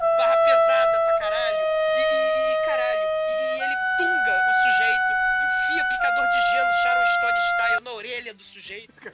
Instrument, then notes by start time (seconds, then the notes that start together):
clarinet
0.00 E5
1.19 D#5
3.59 F#5
5.99 F5